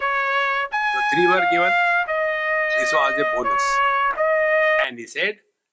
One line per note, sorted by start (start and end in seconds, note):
0.00 0.69 C#5
0.71 1.37 G#5
1.37 2.06 F5
2.07 3.43 D#5
3.43 4.12 C#5
4.16 4.84 D#5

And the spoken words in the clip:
So three were given. This was a bonus. And he said,